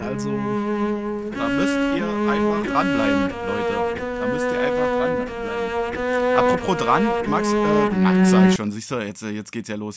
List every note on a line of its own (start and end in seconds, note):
0.00 1.32 G#3
1.35 1.98 C#4
1.98 2.64 G#3
2.66 3.30 C#4
3.30 3.96 A#3
3.99 5.27 B3
5.27 5.93 A#3
5.95 6.58 B3
6.58 7.24 A#3
7.25 7.91 G#3
7.91 8.56 F#3